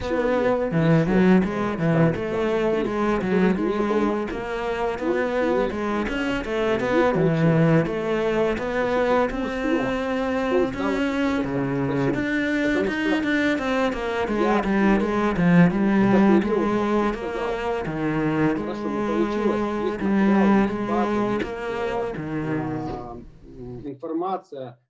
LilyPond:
\new Staff \with { instrumentName = "cello" } { \time 4/4 \tempo 4 = 84 b4 e8 fis8 gis8 e8 a4 | gis8 fis8 gis4 ais4 b4 | gis8 cis'8 a8 b8 e4 a4 | b4 c'2 cis'4 |
cis4 d'4 dis'8 d'8 c'8 ais8 | gis8 g8 gis8 f8 g4 gis4 | ais4 dis4 gis2 | g4 gis4 ais4 dis4 | }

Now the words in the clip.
человек еще э, сдал экзамен, третий, который не был на курсе. Он не, э, не получилось у него э, посетить курс, но он сдал этот экзамен. Почему? Потому что я и вдохновил его и сказал, хорошо, не получилось, есть материалы, есть база, есть э, а, информация,